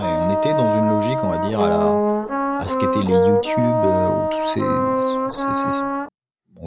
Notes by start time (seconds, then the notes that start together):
0.00 D#4
1.53 G#3
2.27 C#4
2.67 C4
3.06 A#3
3.44 D#4
4.57 C4
5.33 C#4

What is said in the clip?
et on était dans une logique, on va dire, à la, à ce qu'étaient les YouTube euh, ou tous ces, on